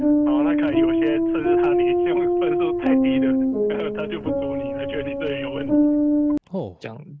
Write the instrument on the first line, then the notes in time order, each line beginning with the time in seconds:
tuba
0.00 D4
0.72 E4
1.43 F4
2.83 C4
3.53 G#3
4.26 C#4
5.68 D4